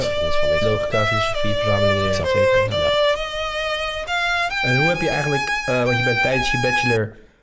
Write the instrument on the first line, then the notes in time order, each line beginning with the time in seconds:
violin
0.01 D5
0.91 E5
1.34 D5
2.23 C5
2.71 D5
3.15 D#5
4.07 F5
4.50 G5
4.94 G#5
5.85 G5
6.30 G#5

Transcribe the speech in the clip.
geschiedenis van wetenschap. Logica, filosofie, verzamelingen, et cetera. Ja. ja. En hoe heb je eigenlijk, want je bent tijdens je bachelor